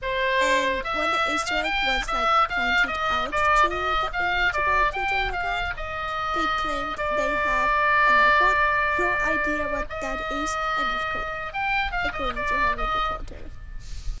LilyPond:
\new Staff \with { instrumentName = "oboe" } { \time 4/4 \tempo 4 = 146 c''2 e''4. f''8 | g''4 e''4 f''4 dis''4 | d''4 dis''4 f''4 d''4 | g''4 f''4 dis''2~ |
dis''4 d''2.~ | d''1 | dis''1 | g''4 f''8 dis''8 d''4 dis''4 | }